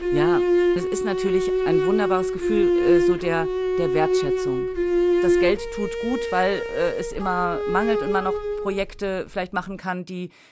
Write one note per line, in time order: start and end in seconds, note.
0.00 0.78 F4
0.78 2.38 F#4
2.39 3.19 F4
3.20 4.75 F#4
4.75 5.55 F4
5.56 7.16 A#4
7.19 8.79 G#4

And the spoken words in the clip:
Ja, es ist natürlich ein wunderbares Gefühl, äh, so der, der Wertschätzung. Das Geld tut gut, weil äh, es immer mangelt und man noch Projekte vielleicht machen kann, die,